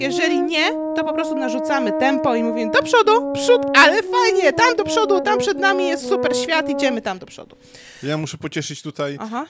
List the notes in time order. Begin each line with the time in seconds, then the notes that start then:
0.00 F4
0.51 D#4
3.02 C#4
4.01 F#4
4.51 E4
4.78 D#4
5.01 C#4
5.23 B3
5.52 C#4
6.00 B3
6.52 C#4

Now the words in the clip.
Jeżeli nie, to po prostu narzucamy tempo i mówimy do przodu, przód, ale fajnie, tam do przodu, tam przed nami jest super świat, idziemy tam do przodu. Ja muszę pocieszyć tutaj Aha.